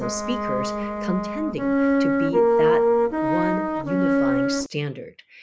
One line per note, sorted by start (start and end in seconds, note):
0.00 1.55 G#3
1.55 2.32 C#4
2.32 3.10 A#3
3.10 3.85 D#4
3.85 4.63 C#4